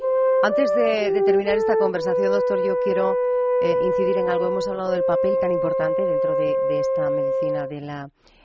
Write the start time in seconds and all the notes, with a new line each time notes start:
0.00 C5
0.48 D5
0.97 G4
1.44 A4
1.93 B4
4.85 C5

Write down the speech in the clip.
Antes de terminar esta conversación, doctor, yo quiero eh, incidir en algo. Hemos hablado del papel tan importante dentro de, esta medicina de la